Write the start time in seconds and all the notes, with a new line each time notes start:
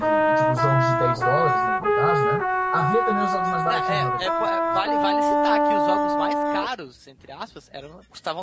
0.01 D#4
0.56 E4
1.21 F#4
1.84 G#4
2.40 F#4
4.25 E4
4.85 D4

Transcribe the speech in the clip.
de, tipo, os jogos de 10 dólares, no, no caso, né? Havia também os jogos mais baratinhos. É, é, é, vale, vale citar que os jogos mais caros, entre aspas, eram, custavam